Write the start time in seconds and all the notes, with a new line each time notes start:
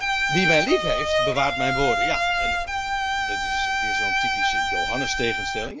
0.00 G5
0.67 D#5
1.35 F5
2.66 G5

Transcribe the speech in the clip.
wie mij lief heeft, bewaart mijn woorden. Ja, en dat is weer zo'n typische Johannes tegenstelling.